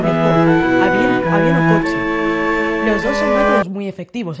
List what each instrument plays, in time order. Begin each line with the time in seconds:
0.00 cello E3, viola B3, flute G#4, clarinet E5
0.34 viola E4
0.46 flute A4, clarinet F#5
0.61 cello B2, flute B4
0.92 viola D#4
1.23 cello E3, viola E4, clarinet G#5
1.82 cello A3, flute C#5, clarinet A5
3.02 cello G#3, viola B4, flute D5
3.33 clarinet G5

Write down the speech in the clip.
mejor? ¿Avión, avión o coche? Los dos son métodos muy efectivos.